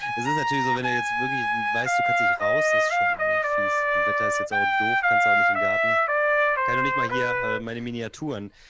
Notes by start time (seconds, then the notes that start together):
0.00 G#5
0.25 A#5
0.82 G#5
1.85 F5
2.39 D#5
2.89 F5
3.18 D#5
3.43 D5
4.50 G5
5.02 F5
5.55 E5
6.07 D5
6.56 C5
7.10 B4